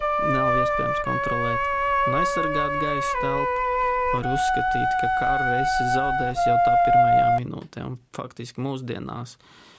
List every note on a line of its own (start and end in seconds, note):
0.00 1.04 D5
1.04 3.13 C#5
3.13 4.19 B4
4.22 6.32 F#5
6.34 7.38 F5